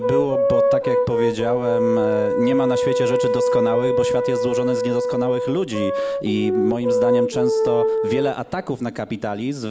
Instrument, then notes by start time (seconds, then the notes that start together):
horn
0.00 B4
0.28 C#5
0.82 B4
1.09 A#4
1.38 B4
5.71 C#5
6.25 F#4
6.82 B4
7.32 A4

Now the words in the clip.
było, bo tak jak powiedziałem, e, nie ma na świecie rzeczy doskonałych, bo świat jest złożony z niedoskonałych ludzi. I moim zdaniem często wiele ataków na kapitalizm